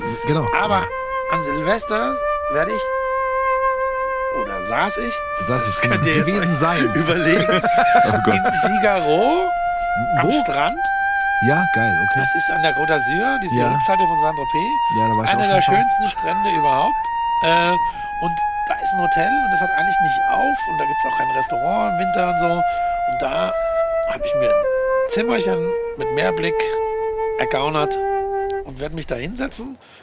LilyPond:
\new Staff \with { instrumentName = "flute" } { \time 4/4 \tempo 4 = 67 ais'4 c''4 d''4 c''4~ | c''4 d''2. | dis''8 f''8 fis''4 f''2 | g''2. a''4 |
ais''4 g''4 a''4 ais''4 | gis''4 g''2 a''4 | f''2 e''4 d''8 c''8 | ais'4 a'2 g'4 | }